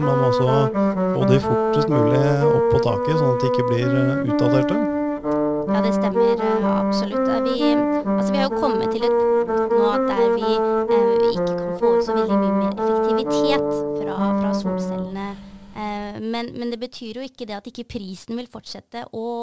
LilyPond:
\new Staff \with { instrumentName = "bassoon" } { \time 4/4 \tempo 4 = 127 b4 a8 g8 fis8 g8 a4 | d4 ais4 b2 | cis'4 d'2 d4 | g4 ais8 a8 g4 c'4 |
d'4 g4 a4 ais4 | a8 ais8 c'8 ais8 a4 ais4 | f4 ais8 a8 g4 a4 | d2 g4 fis4 | }